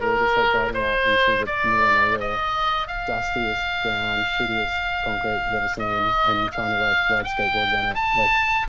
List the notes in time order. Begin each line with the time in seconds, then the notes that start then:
0.00 A#4
0.73 C5
1.46 D5
2.19 D#5
2.87 F5
5.79 D#5
6.51 F5
7.23 G5
7.94 A5